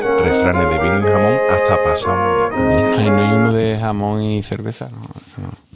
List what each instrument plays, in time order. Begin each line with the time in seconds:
0.00 tuba A#3, trombone C#4, horn A#4, trumpet F#5
0.26 tuba C4, trombone D#4
0.52 tuba C#4, trombone F4, horn G#4, trumpet F5
0.75 trombone G4, horn A#4
1.01 tuba G#3, trombone G#4, horn C5, trumpet D#5
2.01 tuba A#3, trombone F4, horn A#4, trumpet C#5
2.50 tuba C4, trombone D#4, horn G#4, trumpet D#5
3.02 tuba C#4, trombone C#4, trumpet F5